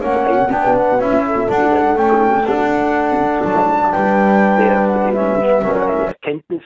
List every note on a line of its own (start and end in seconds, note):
0.00 0.49 A#3
0.00 0.49 C#4
0.00 0.49 C#5
0.00 0.51 F#5
0.50 0.99 B3
0.50 0.98 D4
0.50 1.26 B4
0.50 0.76 G5
0.77 1.00 F#5
0.99 1.47 C#4
0.99 1.47 E4
0.99 1.49 E5
1.26 3.92 A4
1.47 1.96 D4
1.47 1.95 D4
1.47 1.97 F#5
1.95 2.44 A3
1.95 2.45 C#4
1.95 2.46 G5
2.44 3.42 D4
2.44 5.15 D4
2.44 3.43 F#5
3.43 3.92 F#3
3.43 3.92 A5
3.92 5.62 G3
3.92 5.62 B4
3.92 4.87 G5
4.87 5.11 F#5
5.13 5.39 C#4
5.13 5.74 E5
5.39 5.62 B3
5.62 6.11 F#3
5.62 6.11 C#4
5.62 6.11 A#4
5.77 5.87 F#5
5.87 6.11 E5